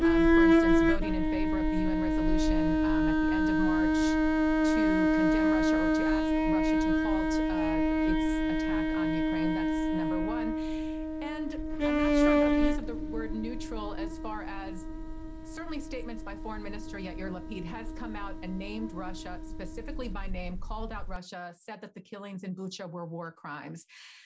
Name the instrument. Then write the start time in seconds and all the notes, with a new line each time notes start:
viola
0.00 E4
0.99 D#4
11.79 D4
12.76 D#4